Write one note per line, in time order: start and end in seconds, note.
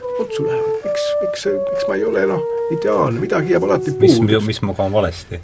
0.00 0.27 B4
0.27 0.82 A4
0.82 1.38 D5
1.43 1.96 C#5
1.96 3.09 A#4
3.11 4.24 F#4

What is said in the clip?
untsu lähevad, miks, miks, miks ma ei ole noh, ideaalne, midagi jääb alati puudu. mis, minuga on valesti?